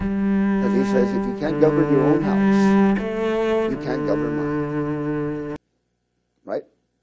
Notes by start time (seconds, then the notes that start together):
0.00 G3
1.47 D3
2.22 G3
2.98 A3
3.74 D3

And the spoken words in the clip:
Because he says, if you can't govern your own house, you can't govern mine. Right?